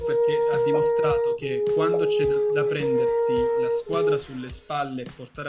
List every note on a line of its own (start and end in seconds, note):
0.00 1.40 A#4
1.41 2.78 G#4
2.78 3.83 A#4
3.86 4.21 G#4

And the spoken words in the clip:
perché ha dimostrato che quando c'è da, da, prendersi la squadra sulle spalle e portare